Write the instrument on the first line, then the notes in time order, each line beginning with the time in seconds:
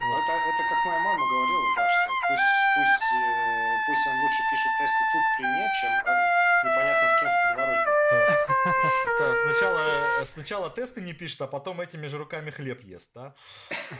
trumpet
0.00 A#5
1.18 C6
1.76 F5
2.08 C6
2.22 F5
2.37 G5
3.00 A5
5.41 G5
6.05 F5
6.64 E5
7.24 F5
7.57 E5
7.85 D5
8.48 C5
9.06 A#4